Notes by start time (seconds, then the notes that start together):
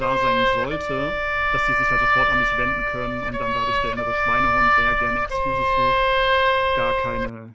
0.00 C5
0.70 D5
3.32 C#5
3.96 D5
5.30 C5